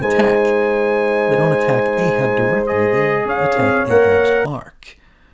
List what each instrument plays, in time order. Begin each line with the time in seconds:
0.00 tuba G#3, trombone D#4, horn C5, trumpet G#5
2.66 trombone G#4, trumpet D#5
3.25 tuba C#4, horn C#5, trumpet F5
3.56 tuba C4
3.89 tuba A#3, trombone A#4, trumpet F#5